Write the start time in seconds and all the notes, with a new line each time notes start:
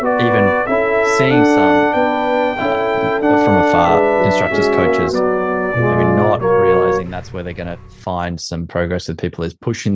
0.00 B3 F#4 B4 D5
0.66 C#4 E4 A4 E5
1.28 D4 F#5
1.93 B3 B4 G5
2.59 C#4 E4 A4
3.20 D4 F#5
3.84 G#3 B4 E5
4.18 F#3
4.47 G#3 C#4 F#4
4.81 A#3
5.11 F#3 B3 D5
5.74 B2 G#3 F4
6.39 F#3 A#3 F#4 C#5